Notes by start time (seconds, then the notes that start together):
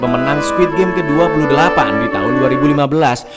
0.00 G#3 E4 B4 E5
0.35 D5
0.70 A3 A4 C#5
1.38 B3 D4 D5
1.75 C#4 E4
2.09 D4 F#4 C#5